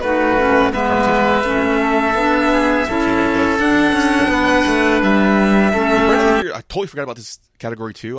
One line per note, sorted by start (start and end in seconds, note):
0.00 0.73 A3
0.00 0.37 D#4
0.00 0.72 F#4
0.00 0.71 B4
0.37 0.71 C#4
0.71 1.44 G#3
0.71 1.42 B3
0.71 1.79 B4
0.71 3.58 E5
1.42 2.14 A3
1.42 2.14 C#4
1.81 2.52 A4
2.14 2.86 B3
2.14 2.87 D4
2.52 2.87 G#4
2.87 3.59 C#4
2.87 3.58 E4
2.87 4.31 A4
3.58 5.72 D4
3.58 3.92 D4
3.58 5.01 F#5
3.92 4.27 C#4
4.27 4.63 B3
4.27 5.72 B4
4.66 5.02 A3
5.02 5.73 G3
5.02 6.42 E5
5.72 6.42 A3
5.72 6.42 C#4
5.72 6.08 A4
6.11 6.42 G4